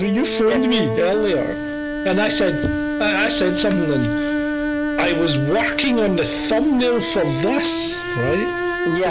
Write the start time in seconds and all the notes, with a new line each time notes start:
0.00 A3
1.12 D4
6.80 E4
7.90 F4